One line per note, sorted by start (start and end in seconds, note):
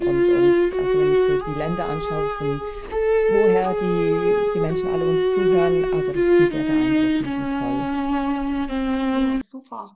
0.00 0.71 F4
0.71 1.40 F#4
1.40 2.85 G#4
2.91 3.63 A4
3.64 4.69 G#4
4.69 6.13 F#4
6.14 6.50 F4
6.50 7.23 D#4
7.25 8.68 C#4
8.68 9.40 C4